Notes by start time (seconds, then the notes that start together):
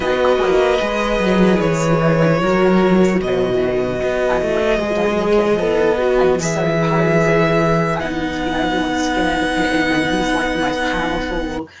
0.00 B3 F#4 B4 D#5
0.38 A#3
0.80 G#3 G#4
1.19 F#3
1.60 E3 C#5
2.41 F#3 F#4 A#4
3.19 B2 B4 D#5
4.02 B3
4.41 A3
4.79 G#3 G#4
5.59 B3 A4
5.98 F#4
6.39 E3 G#4 E5
7.99 B3 D#4 F#5